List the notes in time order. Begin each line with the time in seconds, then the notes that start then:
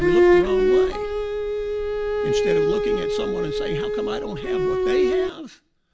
0.00 F4
0.45 F#4
0.91 G#4
4.44 F#4